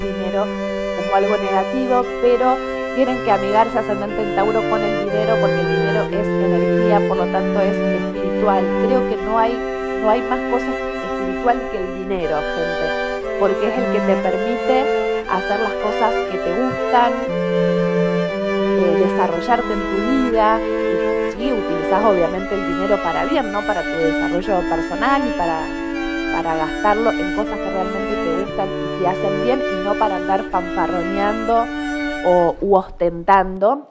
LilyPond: <<
  \new Staff \with { instrumentName = "violin" } { \time 4/4 \tempo 4 = 59 d''2 e''2 | f''4 g''4 c''4 d''4 | b'4 e''2. | g''4 e''4 f''4 g''8 f''8 |
e''4 d''2 e''4 | c''4 d''4 e''4 fis''4 | a''4. g''8 fis''4 e''4 | d''2 e''4 fis''4 | }
  \new Staff \with { instrumentName = "violin" } { \time 4/4 b'2 c''2~ | c''8 d''8 c''8 ais'8 a'2 | g'1 | d''4 c''2 d''4~ |
d''8 c''4. b'2 | a'4 g'4 a'2~ | a'1~ | a'1 | }
  \new Staff \with { instrumentName = "viola" } { \time 4/4 g'1 | f'4 g'4 f'4 d'4~ | d'4 c'2. | g'2 a'4 g'4~ |
g'8 a'16 ais'16 a'4 g'4 e'4~ | e'4 d'4 cis'4 d'4 | e'8 d'8 e'4. d'4 cis'8 | fis'2 e'4 d'4 | }
  \new Staff \with { instrumentName = "cello" } { \time 4/4 g2 c'4 c4 | d4 e4 f4 fis4 | g4 c'2. | b4 a8 g8 a4 b4 |
c'4 f4 g4 gis4 | a4 b4 cis'4 d'4 | cis'2 d'4 a4 | d4 d'4 cis'4 d'4 | }
>>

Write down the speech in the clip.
dinero como algo negativo, pero tienen que amigarse ascendente en Tauro con el dinero porque el dinero es energía, por lo tanto es espiritual. Creo que no hay, no hay más cosa espiritual que el dinero, gente, porque es el que te permite hacer las cosas que te gustan, eh, desarrollarte en tu vida. Sí, utilizas obviamente el dinero para bien, ¿no? Para tu desarrollo personal y para, para gastarlo en cosas que realmente te gustan y te hacen bien y no para andar fanfarroneando o u ostentando,